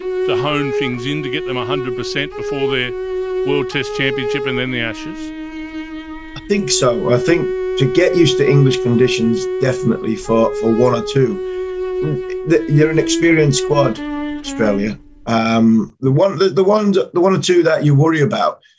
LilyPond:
\new Staff \with { instrumentName = "viola" } { \time 4/4 \tempo 4 = 129 fis'4 gis'4 fis'2~ | fis'4 gis'4 fis'2 | gis'2 dis'2~ | dis'2 fis'2~ |
fis'1~ | fis'2 gis'2 | fis'2. e'4~ | e'4 fis'8 e'8 d'4 cis'4 | }